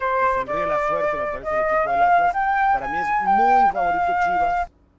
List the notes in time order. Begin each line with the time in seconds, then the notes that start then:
0.00 C5
0.46 D5
1.42 D#5
1.86 F5
2.33 G5
2.81 G#5
3.26 G5
3.74 F5